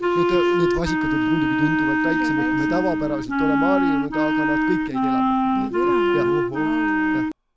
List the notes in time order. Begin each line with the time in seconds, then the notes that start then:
0.00 F4
0.82 D#4
3.27 C#4
4.08 D#4
4.91 C4
5.70 F4
6.50 D#4